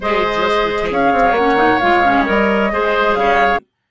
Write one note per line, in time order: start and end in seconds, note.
0.00 0.90 G#3
0.00 1.37 G#4
0.00 0.91 C5
0.00 0.91 D#5
0.90 1.12 C#4
0.90 2.72 C#5
0.90 1.35 F5
1.12 1.31 C4
1.31 1.76 A#3
1.31 1.79 F#5
1.37 1.56 C#4
1.56 1.79 D#4
1.79 2.28 G#3
1.79 2.04 F4
1.79 2.24 F5
2.04 2.25 C#4
2.25 2.72 G3
2.25 2.71 A#4
2.25 3.14 D#5
2.71 3.15 G#3
2.71 3.59 G#4
2.71 3.18 C5
3.14 3.59 C#3
3.14 3.59 C#5
3.14 3.59 F5